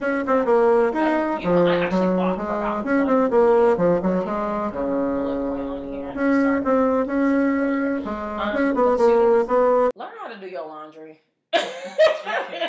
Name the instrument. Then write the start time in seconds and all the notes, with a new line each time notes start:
bassoon
0.00 C#4
0.26 C4
0.45 A#3
0.92 D#4
1.43 F3
1.90 F#3
2.36 G#3
2.84 C#4
3.06 C4
3.30 A#3
3.77 F3
4.02 F#3
4.24 G#3
4.72 C#3
6.14 C#4
6.64 C4
7.06 C#4
8.04 G#3
8.52 C#4
8.74 B3
8.97 A#3
9.47 B3